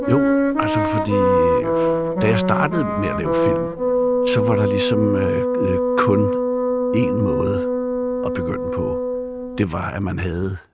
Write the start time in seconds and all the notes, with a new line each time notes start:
0.00 C#4
0.54 D#4
1.08 B3
1.61 E3
2.15 F#3
2.69 G#3
3.22 E3
3.75 B3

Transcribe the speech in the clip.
Jo, altså fordi øh, da jeg startede med at lave film, så var der ligesom øh, øh, kun én måde at begynde på. Det var, at man havde